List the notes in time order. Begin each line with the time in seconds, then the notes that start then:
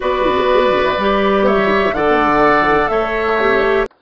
0.00 B3 F#4 B4 D5
0.97 G3 G4
1.46 C#5 E5
1.92 D3 A4 D5 F#5
2.88 A3 C#5 E5
3.39 G4